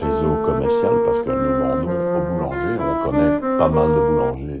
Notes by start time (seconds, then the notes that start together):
0.00 A3
0.62 A#3
1.25 C4
1.85 F3
2.50 F4
2.78 E4
3.10 D4
3.40 C4
3.71 A#3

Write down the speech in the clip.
réseau commercial parce que nous vendons aux boulangers. On connaît pas mal de boulangers